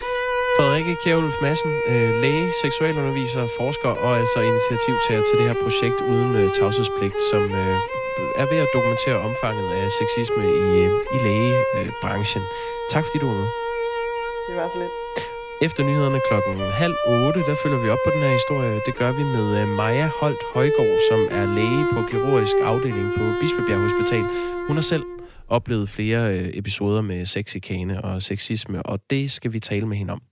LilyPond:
\new Staff \with { instrumentName = "violin" } { \time 4/4 \tempo 4 = 76 b'4 ais'2.~ | ais'4 b'4 ais'8 gis'8 g'4~ | g'4 gis'8 ais'8 c''2 | ais'4 gis'4 c''4 ais'4~ |
ais'1 | c''4 d''4 c''2 | ais'2 a'4 f'4 | g'4 f'2. | }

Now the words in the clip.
Frederikke Kjærulf Madsen, øh, læge, seksualunderviser, forsker og altså initiativtager til det her projekt uden øh, tavshedspligt, som øh, er ved at dokumentere omfanget af sexisme i, i lægebranchen. Tak fordi du var med. Det var så lidt. Efter nyhederne klokken halv otte, der følger vi op på den her historie. Det gør vi med Maja Holt Højgaard, som er læge på kirurgisk afdeling på Bispebjerg Hospital. Hun har selv oplevet flere episoder med sexikane og sexisme, og det skal vi tale med hende om.